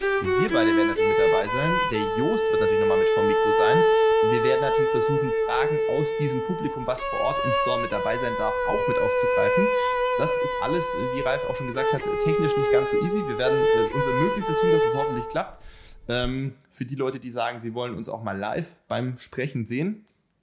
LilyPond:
\new Staff \with { instrumentName = "violin" } { \time 4/4 \tempo 4 = 125 g'8 fis'8 e'4 a'4 b'4 | a'1~ | a'1~ | a'2~ a'8 cis''4.~ |
cis''8 b'2.~ b'8~ | b'1~ | b'8 a'8 gis'2. | a'4 b'4 a'2 | }